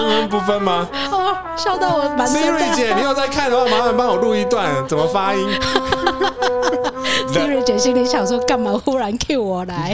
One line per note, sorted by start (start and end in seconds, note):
0.00 0.29 D4
0.30 0.57 F#4
0.57 0.86 G4
0.89 1.17 C#4
1.17 1.44 F#4
1.44 1.73 E4
1.75 2.87 D4
2.87 3.45 C#4
3.47 4.60 B3
4.60 4.89 C4
4.90 5.18 B3
5.23 6.35 C4
6.35 6.92 B3
6.92 7.50 C4
7.52 8.80 B3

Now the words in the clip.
嗯嗯不分吗？哦，笑到我满身。Siri 姐，你有在看的话，麻烦帮我录一段，怎么发音？Siri 姐心里想说，干嘛忽然 cue 我来？